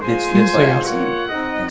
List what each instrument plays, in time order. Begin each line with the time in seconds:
0.00 double bass G#3, saxophone F4, trumpet C5, oboe G#5
0.84 double bass A#3, trumpet C#5, oboe F#5
1.28 double bass C4, saxophone D#4, trumpet D#5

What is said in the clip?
Det, det tror jeg er også en, en